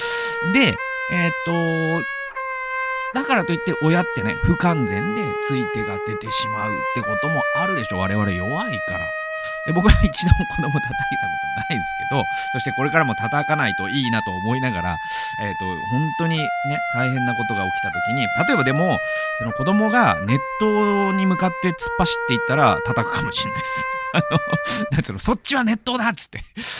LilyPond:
\new Staff \with { instrumentName = "trumpet" } { \time 4/4 \tempo 4 = 77 ais'4 c''4 cis''4 c''4 | ais'2 gis'2 | c''4 d''4 dis''2~ | dis''4 gis''4 g''2~ |
g''2 a''2~ | a''4 f''4 g''4 f''4 | dis''4 d''4 c''2 | ais'2 c''4 d''4 | }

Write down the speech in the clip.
で、えー、っと、だからといって親ってね、不完全でついてが出てしまうってこともあるでしょ。我々弱いから。で、僕は一度も子供叩いたことないですけど、そしてこれからも叩かないといいなと思いながら、えっ、ー、と、本当にね、大変なことが起きた時に、例えばでも、その子供がネットに向かって突っ走っていったら叩くかもしれないです。あの、なんつうの、そっちは熱湯だっつって。